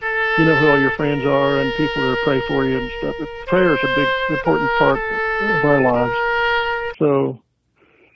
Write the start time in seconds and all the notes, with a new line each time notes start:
0.01 A4
0.98 A#4
3.47 C5
4.44 A#4
4.93 A4
5.94 A#4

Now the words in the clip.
you know who all your friends are and people that pray for you and stuff. But prayer is a big, important part of our lives. So